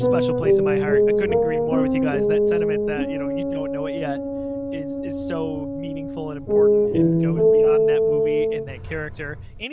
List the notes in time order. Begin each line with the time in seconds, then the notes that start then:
0.00 B3
0.43 G3
0.85 G#3
1.29 A#3
1.70 C4
2.11 G#3
2.96 C#4
6.47 G#3
6.93 E3
7.36 A3